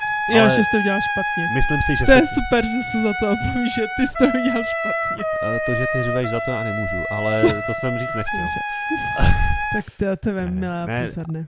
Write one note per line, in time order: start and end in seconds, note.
0.00 2.04 G#5
2.04 4.11 F#5
4.14 5.18 E5
5.18 6.22 D#5
6.23 8.25 E5
8.25 9.80 G#5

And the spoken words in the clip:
Jo, ale že jsi to udělal špatně. Myslím si, že To se... je super, že se za to omluvíš, že ty jsi to udělal špatně. Eh, to, že ty řveš za to já nemůžu, ale to jsem říct nechtěl. tak to je tebe milá ne, pozorné.